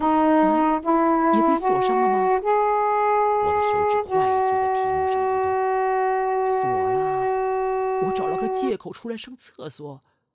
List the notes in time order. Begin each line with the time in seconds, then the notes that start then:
0.00 D#4
0.82 E4
1.59 F#4
2.41 G#4
4.05 F#4